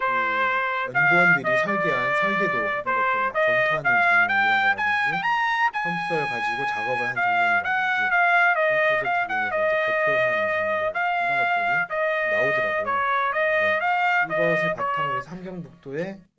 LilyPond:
\new Staff \with { instrumentName = "trumpet" } { \time 4/4 \tempo 4 = 126 c''2 f''4 dis''8 d''8~ | d''2 c''4 dis''4 | f''4 g''4 gis''8. g''16 ais''4 | gis''2. f''4 |
fis''4 f''4 dis''4 f''8 fis''8 | dis''2. f''4~ | f''4 dis''2 cis''4 | dis''4 f''4 dis''4 cis''4 | }